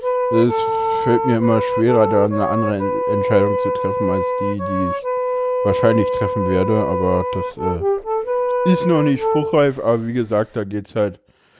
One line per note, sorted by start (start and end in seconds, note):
0.00 0.45 B4
0.45 1.37 A4
1.38 1.83 B4
1.83 2.27 A4
2.27 2.73 C#5
2.78 4.56 B4
4.56 5.01 C#5
5.01 7.53 B4
7.56 7.77 A4
7.77 7.99 G4
8.03 8.24 A4
8.24 9.13 B4
9.13 9.59 A4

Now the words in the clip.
Es fällt mir immer schwerer, da eine andere En- Entscheidung zu treffen, als die, die ich wahrscheinlich treffen werde, aber das äh, ist noch nicht spruchreif, aber wie gesagt, da geht's halt,